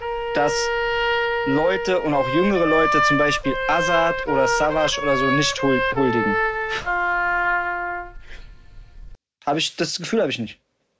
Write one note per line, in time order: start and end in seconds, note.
0.00 2.10 A#4
2.10 2.53 C5
2.54 3.40 D5
3.43 4.26 C5
4.26 4.69 A#4
4.69 4.90 C5
4.91 5.55 C#5
5.57 5.95 C5
5.95 6.81 A4
6.84 8.13 F4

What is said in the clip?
dass Leute und auch jüngere Leute zum Beispiel Azad oder Savage oder so nicht huldigen. Habe ich das Gefühl habe ich nicht.